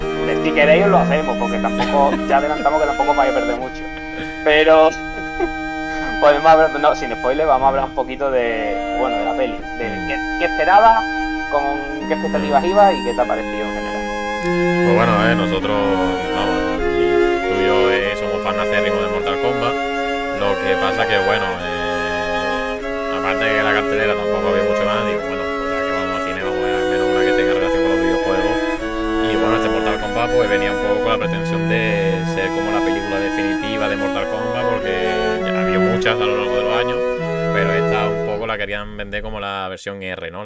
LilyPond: <<
  \new Staff \with { instrumentName = "violin" } { \time 4/4 \tempo 4 = 50 dis''2 f''4 g''4~ | g''2. f''4 | g''2 ais''4 gis''4~ | gis''4 fis''4 f''4 dis''4 |
f''4 g''4 gis''4 e''4 | dis''4 e''4 fis''4 gis''4 | fis''2 gis''2~ | gis''4 fis''8 e''8 dis''4 e''4 | }
  \new Staff \with { instrumentName = "violin" } { \time 4/4 g'8 gis'8 ais'2.~ | ais'1~ | ais'2. c''4~ | c''4 ais'4 gis'8 ais'8 c''4 |
cis''2 dis''4 cis''4 | c''4 cis''4 b'2 | cis''4 b'2. | cis''2 b'2 | }
  \new Staff \with { instrumentName = "viola" } { \time 4/4 ais4 dis'4. d'8 dis'4~ | dis'2. d'4 | dis'1 | f'8 dis'8 cis'8 dis'8 f'8 fis'8 gis'4~ |
gis'4 ais'4 gis'2~ | gis'2 fis'4 e'8 dis'8 | e'4 dis'4 e'2~ | e'4 fis'2 gis'4 | }
  \new Staff \with { instrumentName = "cello" } { \time 4/4 dis8 f8 g4 ais4 dis4~ | dis2. ais4 | dis'2 g4 gis4 | f4 ais8 c'8 cis'4 gis4 |
cis'4 c'8 ais8 c'4 cis'4 | gis4 cis'4 dis'4 e'4 | a4 b4 e4 e'8 dis'8 | cis'8 b8 a8 fis8 b4 e4 | }
>>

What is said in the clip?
Hombre, si queréis os lo hacemos, porque tampoco, ya adelantamos que tampoco os vais a perder mucho. Pero podemos hablar, no, sin spoilers, vamos a hablar Mm. un poquito de, de, bueno, de la peli, de Mm. qué, qué esperabas, con qué expectativas iba y qué te ha parecido en general. Pues bueno, ver, nosotros, vamos, ni tú y yo eh, somos fan acérrimos de Mortal Kombat. Lo que pasa No. que, bueno, eh, aparte de que la cartelera tampoco había mucho más, digo, bueno, pues ya que vamos al cine, vamos a ver al menos una que tenga relación con los videojuegos. Y bueno, este Mortal Kombat pues venía un poco con la pretensión de ser como la película definitiva de Mortal Kombat, porque ya había muchas a lo largo de los años, pero esta un poco la querían vender como la versión R, ¿no?